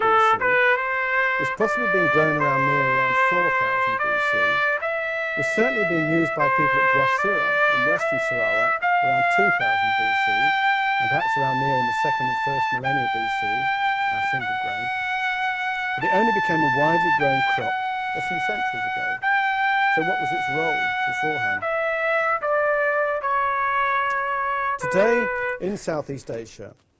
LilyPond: \new Staff \with { instrumentName = "trumpet" } { \time 4/4 \tempo 4 = 75 a'8 b'8 c''4 d''4 c''4~ | c''4 d''4 e''2 | c''4 d''4 e''4 f''4 | g''2 a''2 |
g''2 fis''2 | a''4. g''8 fis''2 | g''4 fis''2 e''4 | d''4 cis''2 b'4 | }